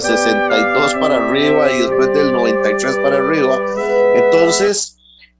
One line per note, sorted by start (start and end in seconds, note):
0.00 0.93 B3
0.00 3.76 G4
0.00 1.41 D5
0.00 0.49 G5
0.49 0.94 F5
0.93 1.87 C4
0.93 1.88 E5
1.41 2.81 C5
1.88 3.73 G3
1.88 3.76 D5
2.82 4.68 B4
3.73 4.67 G#3
3.73 4.68 B3
3.73 4.68 E5